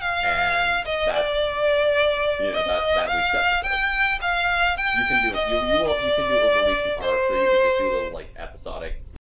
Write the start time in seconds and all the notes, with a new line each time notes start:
0.00 F5
0.85 D#5
1.13 D5
2.52 D#5
3.07 F5
3.63 G5
4.21 F5
4.77 G5
5.33 D#5
5.87 D5
7.01 C5